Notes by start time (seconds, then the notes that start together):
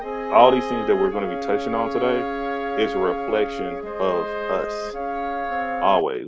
0.00 C4 G#4 D#5 G#5
1.10 C#4 C#5 F5
3.82 G#3 C5 D#5
4.92 C#4 C#5 F5
5.48 C4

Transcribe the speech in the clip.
all these things that we're going to be touching on today is a reflection of us always.